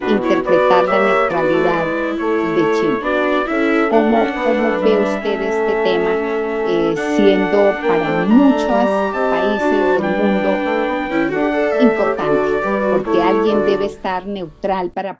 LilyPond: <<
  \new Staff \with { instrumentName = "trumpet" } { \time 4/4 \tempo 4 = 138 b'8 cis''8 d''4 e''4 d''4~ | d''4 cis''2 d''4 | e''4 fis''2 e''4~ | e''1 |
fis''2 g''4 ais''4~ | ais''4 a''2 g''4~ | g''2 fis''4 e''4 | d''2 cis''4 d''4 | }
  \new Staff \with { instrumentName = "horn" } { \time 4/4 fis'4 b'4 cis''4 b'4~ | b'4 a'2 fis'4 | a'2 b'2 | a'1~ |
a'2 ais'8 c''8 d''4~ | d''4 dis''4 d''8 c''8 b'4~ | b'2 a'8 d''4 cis''8 | a'4 b'4 a'2 | }
  \new Staff \with { instrumentName = "viola" } { \time 4/4 d'8 e'8 fis'4 g'4 fis'4 | e'2. d'4 | e'4 d'2. | cis'1 |
d'1 | g'2 fis'4 d'4~ | d'4. e'8 fis'16 g'16 a'4 g'8 | fis'4 g'8 fis'8 e'4 fis'4 | }
  \new Staff \with { instrumentName = "bassoon" } { \time 4/4 b,4 b4 ais4 b8 a8 | gis4 a2 b4 | cis'4 d'8 cis'8 b8 a8 g4 | a1 |
d'2 ais8 a8 g8 a8 | g4 c'4 d'4 g4~ | g8 a8 b8 cis'8 d'4 a4 | d4 g4 a4 d4 | }
>>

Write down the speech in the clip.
interpretar la neutralidad de China. ¿Cómo, cómo ve usted este tema eh, siendo para muchos países del mundo mm, importante? Porque alguien debe estar neutral para